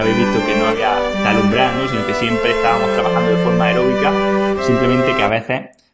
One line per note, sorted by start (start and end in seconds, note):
0.00 0.39 G3
0.00 0.78 D4
0.00 0.38 B4
0.00 0.74 G5
0.38 0.77 A3
0.38 0.76 C5
0.74 1.12 B3
0.74 2.27 G4
0.74 1.50 D5
0.74 2.28 D5
1.12 1.50 G3
1.50 1.91 C4
1.50 3.02 E5
1.91 2.27 B3
2.27 2.65 A3
2.27 3.78 A4
2.27 3.79 C5
2.70 3.03 G3
3.03 3.79 F3
3.03 4.55 D5
3.78 4.56 G3
3.78 5.30 G4
3.78 4.55 B4
4.56 5.30 C4
4.56 5.30 C5
4.56 5.30 E5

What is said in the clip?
habéis visto que no había tal umbral, ¿no? Sino que siempre estábamos trabajando de forma aeróbica, simplemente que a veces,